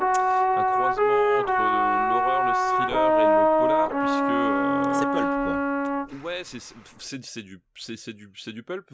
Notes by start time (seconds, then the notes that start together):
0.00 F#4
0.96 G#4
1.46 F#4
2.93 D#4
3.90 C#4